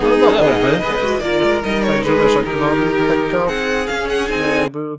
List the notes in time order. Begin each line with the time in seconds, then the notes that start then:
0.00 G#3 B3 D#4 G#4
0.20 A#3 C#4
0.39 B3 D#4 G#4 D#5
0.60 A#3
0.79 B3 G#4 B4
1.01 G#3 F#4
1.19 A#3 F4 A#4 D5
1.42 G#3
1.62 G3 D#4 D#5
1.82 C#5
2.02 G#3 G#4 B4
2.45 D#3 G4 A#4
3.47 C4 G#4 F#5
3.86 C#4 F5
4.09 F#5
4.28 C4 D#4 G#5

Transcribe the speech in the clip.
no, no dobra, oby. to jest... No, także wiesz, no, taka w sumie jakby